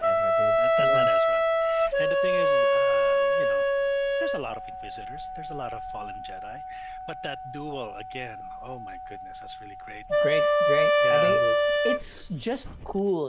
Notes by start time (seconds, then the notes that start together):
0.00 E5
1.91 C#5
4.41 F#5
10.09 D5